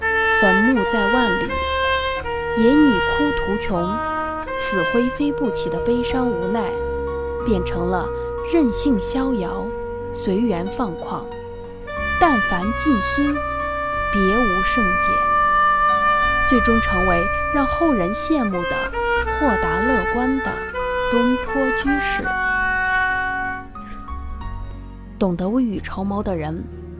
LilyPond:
\new Staff \with { instrumentName = "oboe" } { \time 4/4 \tempo 4 = 81 a'4 ais'4 c''4 ais'4~ | ais'4 dis'4 c''4 ais'4~ | ais'1~ | ais'1 |
d''4 cis''4 d''2~ | d''1~ | d''4 c''8 ais'8 a'2 | b'4 a'8 g'8 fis'2 | }